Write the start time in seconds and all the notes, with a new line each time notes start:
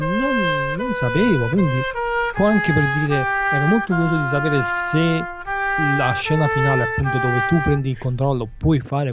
0.00 C5
0.78 B4
1.57 C5
1.94 A#4
2.34 G#4
3.09 G4
3.90 F4
5.45 G4
6.25 A4
7.03 G4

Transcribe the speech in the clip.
non, non sapevo, quindi poi anche per dire, ero molto curioso di sapere se la scena finale, appunto, dove tu prendi il controllo, puoi fare